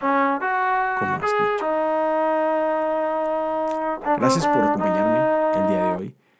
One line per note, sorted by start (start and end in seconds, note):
0.01 0.41 C#4
0.41 1.21 F#4
1.22 1.61 G#4
1.61 4.01 D#4
4.04 4.19 D4
4.19 4.39 C4
4.41 4.79 D4
4.79 5.99 D#4